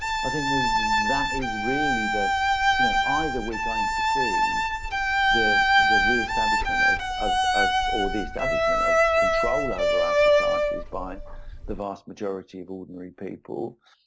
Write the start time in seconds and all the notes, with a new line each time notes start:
0.00 A5
1.41 G5
3.52 A5
4.90 G5
6.28 A5
6.64 G5
6.99 F#5
8.38 E5
9.78 D5